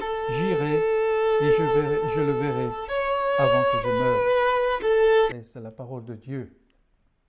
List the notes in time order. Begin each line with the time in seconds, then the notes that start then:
0.00 A4
2.88 C#5
3.84 B4
4.82 A4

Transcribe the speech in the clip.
j'irai et je, le verrai avant que je meure. Et c'est la parole de Dieu.